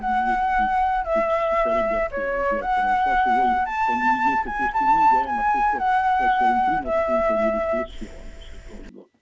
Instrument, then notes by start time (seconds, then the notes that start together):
flute
0.00 F#5
1.04 E5
2.11 C#5
2.61 F#5
3.65 A5
4.45 G#5
4.73 A5
5.25 G#5
5.78 F#5
6.84 E5